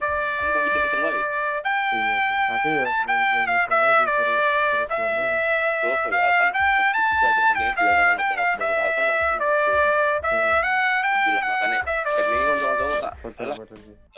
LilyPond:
\new Staff \with { instrumentName = "trumpet" } { \time 4/4 \tempo 4 = 147 d''1 | g''2. a''8 g''8~ | g''8 f''8 e''4 d''2 | e''2. f''4 |
g''4 a''4. g''8 f''4 | g''8 f''8 e''2 d''4~ | d''4 e''4 fis''4 g''4 | fis''4 e''8 d''2~ d''8 | }